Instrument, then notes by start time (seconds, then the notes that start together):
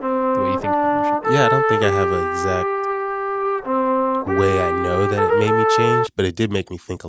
trombone
0.00 C4
0.61 D4
1.23 A4
1.81 G4
3.64 C4
4.27 G4
5.17 A4
5.29 A#4
5.46 A4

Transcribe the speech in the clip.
the way you think about motion? Yeah, I don't think I have an exact way I know that it made me change, but it did make me think a